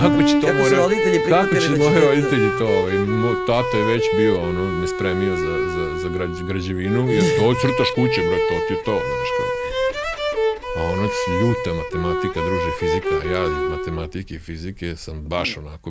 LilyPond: \new Staff \with { instrumentName = "violin" } { \time 4/4 \tempo 4 = 136 d'4 g'4 a'4 g'4 | a'4 g'4 a'8 g'8 fis'4 | b'4 a'4 fis'2~ | fis'2.~ fis'8 g'8 |
a'4 b'4 a'2 | b'2 c''8 d''16 e''16 d''8 a'8 | b'2. fis'4 | b'4 a'8 g'8 fis'2 | }